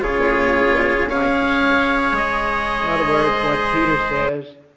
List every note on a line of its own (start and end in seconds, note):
0.00 1.05 C#3
0.00 1.07 F4
0.00 1.09 G#4
0.00 1.08 C#5
1.05 2.12 C#4
1.05 4.29 G#4
1.05 3.23 C#5
1.05 2.16 F5
2.12 4.26 G#3
2.12 4.29 D#5
3.23 4.29 C5